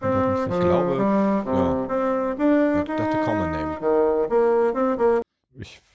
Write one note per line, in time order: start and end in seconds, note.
0.01 0.48 C4
0.48 0.95 F3
0.96 1.44 G3
1.44 1.88 C3
1.88 2.35 C4
2.38 2.85 D4
2.87 3.80 D#4
3.80 4.28 D#3
4.29 4.73 A#3
4.73 4.97 C4
4.97 5.21 A#3